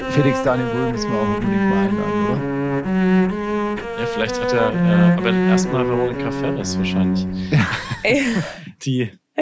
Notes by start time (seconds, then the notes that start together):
0.00 C4
0.47 A#3
0.94 G#3
1.43 G3
1.89 G#3
2.36 C#3
2.83 F#3
3.29 G#3
3.80 A#3
4.26 B3
4.72 F3
5.18 F#3
5.64 B2
6.12 C#3
6.62 F#2